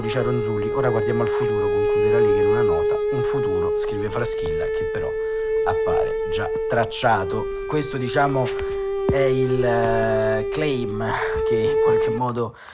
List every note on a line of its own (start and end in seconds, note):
0.00 4.07 G#4
4.08 7.10 A4
7.10 11.17 G4
11.18 12.18 A4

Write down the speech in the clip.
Licia Ronzulli. Ora guardiamo al futuro, conclude la Lega in una nota. Un futuro, scrive Fraschilla, che però appare già tracciato. Questo diciamo è il uh, claim che in qualche modo